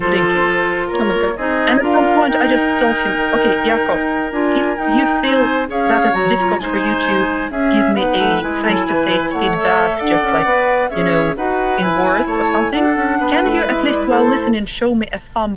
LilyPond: <<
  \new Staff \with { instrumentName = "flute" } { \time 4/4 \tempo 4 = 132 c''2 cis''4 dis''4 | f''4 g''2.~ | g''4. gis''4 g''4 gis''8~ | gis''8 f''4 ais''4 gis''4.~ |
gis''8 e''4 fis''4 gis''4.~ | gis''8 fis''8 e''4 fis''2 | e''4 fis''4 gis''4 a''8 gis''8 | fis''2 e''8 d''8 c''4 | }
  \new Staff \with { instrumentName = "oboe" } { \time 4/4 a'2 ais'4 gis'4 | ais'1~ | ais'2.~ ais'8 c''8~ | c''8 cis''2 c''4.~ |
c''8 gis'4 b'4. a'8 b'8~ | b'8 cis''4. d''2 | cis''4 b'2 cis''4 | a'4 b'2 a'4 | }
  \new Staff \with { instrumentName = "clarinet" } { \time 4/4 f'2. dis'4 | f'4 dis'2.~ | dis'4. f'4 dis'4.~ | dis'8 gis'4 fis'8 f'8 dis'4.~ |
dis'8 cis'4 dis'4 e'4.~ | e'4 a'2 b'4 | gis'4 fis'4 e'2 | d'2 e'2 | }
  \new Staff \with { instrumentName = "bassoon" } { \time 4/4 f2 ais4 c'4 | d'4 dis'2 dis4~ | dis8 dis'4 d'4 dis'4 c'8~ | c'8 cis'4 fis4 gis4.~ |
gis8 cis'4 b8 a8 gis8 fis8 e8~ | e8 a4. d'8 cis'8 b4 | cis'4 dis'4 e'4 a4 | d'8 cis'8 b8 a8 gis4 a4 | }
>>